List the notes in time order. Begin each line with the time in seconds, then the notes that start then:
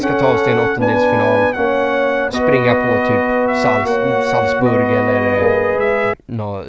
0.00 C#4 A4 F#5
0.77 B3 D4 B4 G#5
1.53 A#3 C#4 C#5 F#5
2.30 B3 F#4 B4 D#5
3.47 E5
3.83 A#3 C#5 F#5
4.60 B3 B4 D#5
5.39 A#3 G#4
5.76 G#3 E5